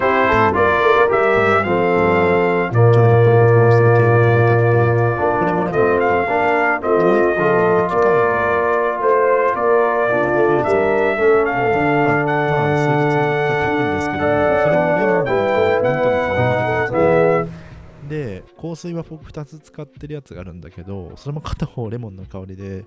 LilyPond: <<
  \new Staff \with { instrumentName = "trumpet" } { \time 4/4 \tempo 4 = 110 c''4 d''4 e''4 f''4~ | f''4 d''2.~ | d''2~ d''8 dis''8 f''4~ | f''8 dis''2 d''4.~ |
d''8 c''4 d''2 e''8~ | e''4 f''4. fis''4.~ | fis''1 | g''4 fis''2 e''4 | }
  \new Staff \with { instrumentName = "horn" } { \time 4/4 g'8 a'8 ais'2 a'4~ | a'4 f'2.~ | f'2.~ f'8 ais'8~ | ais'8 f'4 a'4 ais'4.~ |
ais'8 c''4 ais'4 f'4 ais'8~ | ais'8 a'2.~ a'8~ | a'2 d''4. cis''8 | b'2~ b'8 a'8 gis'4 | }
  \new Staff \with { instrumentName = "trombone" } { \time 4/4 e'4 f'4 g'4 c'4~ | c'4 ais2.~ | ais4. d'4 c'4 d'8~ | d'8 c'4 f'2~ f'8~ |
f'2~ f'8 d'4.~ | d'8 cis'4 d'2~ d'8~ | d'2 a'4 d'4 | e'2 dis'4 b4 | }
  \new Staff \with { instrumentName = "tuba" } { \time 4/4 c'4 ais8 a16 ais16 g4 f4~ | f4 ais,2.~ | ais,4. ais4 a4 ais8~ | ais8 a4 f4 ais4.~ |
ais8 a4 ais4. a8 g8~ | g8 a4 d2~ d8~ | d4 d'4. cis'8 b8 a8 | g8 a8 b4 b,4 e4 | }
>>